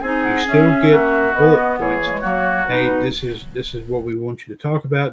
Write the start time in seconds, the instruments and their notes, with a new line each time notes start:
0.00 bassoon C4, clarinet D#4, oboe G#4, flute G#5
0.22 flute F#5
0.44 clarinet C#4, bassoon C#4, flute E5
0.90 bassoon A#3, oboe F#4
1.33 bassoon B3, clarinet B3, flute D#5
1.78 bassoon E3, oboe G#4, flute C#5
2.05 clarinet G#3 A#3
2.21 bassoon F#3, clarinet A#3, oboe F#4
2.66 bassoon B2, clarinet D#4, flute B4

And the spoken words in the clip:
You still get bullet points. Hey, this is this is what we want you to talk about.